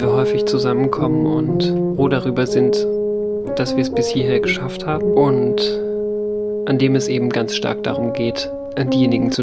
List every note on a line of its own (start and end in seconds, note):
0.00 0.94 G#3
0.97 1.47 D#3
1.47 1.96 F3
1.97 2.46 F#3
2.46 3.44 G#3
3.46 3.65 C#4
3.65 3.90 C4
3.92 4.17 A#3
4.17 4.42 G#3
4.43 4.92 F#3
4.92 7.87 G#3
7.87 8.85 C#4
8.85 9.34 C4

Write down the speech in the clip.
wir häufig zusammenkommen und froh darüber sind, dass wir es bis hierher geschafft haben und an dem es eben ganz stark darum geht, an diejenigen zu